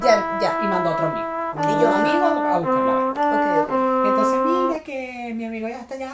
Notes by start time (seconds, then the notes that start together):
0.00 E4
1.56 D4
2.62 C4
3.15 D4
3.69 C4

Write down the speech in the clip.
Ya, ya. Y mandó a otro amigo. Mandó Y yo, un amigo a buscar la vaina. Ok, ok. Entonces, mira que mi amigo ya está allá.